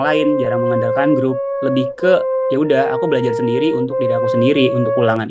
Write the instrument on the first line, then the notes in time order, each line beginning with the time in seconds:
horn
0.00 C5
1.27 C#5
1.97 C5
2.60 A#4
3.89 C5
4.52 C#5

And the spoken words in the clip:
lain, jarang mengandalkan grup, lebih ke ya udah aku belajar sendiri untuk diri aku sendiri untuk ulangan